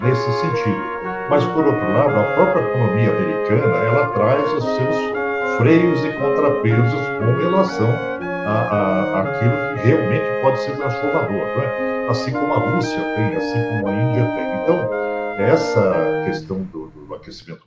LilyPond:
<<
  \new Staff \with { instrumentName = "trumpet" } { \time 4/4 \tempo 4 = 117 cis''2. dis''4 | f''4 dis''2 f''4 | cis''4 dis''4 f''4 dis''4~ | dis''4 f''4 cis''4 fis''4 |
gis''4 fis''4 f''4 dis''4~ | dis''4 f''4 dis''2 | f''4 g''4 gis''4 g''4~ | g''4 f''2 g''4 | }
  \new Staff \with { instrumentName = "horn" } { \time 4/4 gis'4 ais'2~ ais'8 c''8 | cis''4 c''2. | ais'4 gis'2 ais'4 | gis'2. ais'8 c''8 |
cis''8 c''8 ais'8 c''8 cis''4 c''4~ | c''4 cis''4 c''2 | ais'1 | c''2 ais'2 | }
  \new Staff \with { instrumentName = "trombone" } { \time 4/4 f'2 fis'2 | gis'2. f'4~ | f'4 dis'4 cis'8 c'8 cis'4 | c'4 cis'2.~ |
cis'4 dis'4 gis'2~ | gis'1 | f'4 dis'4 ais4 dis'4~ | dis'2 d'4 ais4 | }
  \new Staff \with { instrumentName = "tuba" } { \time 4/4 cis'4 ais4 fis8 f8 dis4 | cis4 gis2 a4 | ais4 c'4 cis'4 fis4 | gis4 cis4 f4 ais4 |
f4 dis4 cis4 gis4~ | gis4 cis'4 gis4 c'4 | d'4 dis'4 d'4 dis'8 d'8 | c'8 ais8 gis4 ais4 dis4 | }
>>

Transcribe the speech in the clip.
nesse sentido. Mas, por outro lado, a própria economia americana ela traz os seus freios e contrapesos com relação a, a, aquilo que realmente pode ser transformador, né? assim como a Rússia tem, assim como a Índia tem. Então, essa questão do, do aquecimento